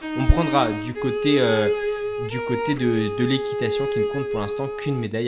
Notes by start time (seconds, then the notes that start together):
0.01 D#4
0.94 G#4
2.30 A#4
2.77 G#4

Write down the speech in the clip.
On prendra du côté du côté de, de l'équitation qui ne compte pour l'instant qu'une médaille.